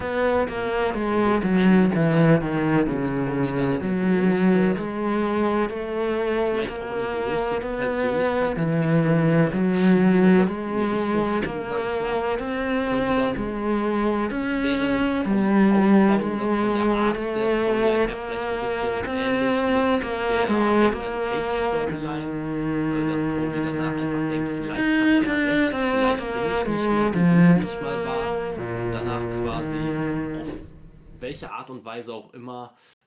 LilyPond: \new Staff \with { instrumentName = "cello" } { \time 4/4 \tempo 4 = 63 b8 ais8 gis8 fis8 e8 dis8 cis4 | fis4 gis4 a4 ais4 | b4 e4 fis4 gis4 | ais4 c'4 gis4 cis'4 |
g4 gis4 a4 ais4 | c'4 ais8 gis8 ais4 dis4~ | dis2 dis'8 d'8 c'8 ais8 | gis8 f8 ais4 ais,4 dis4 | }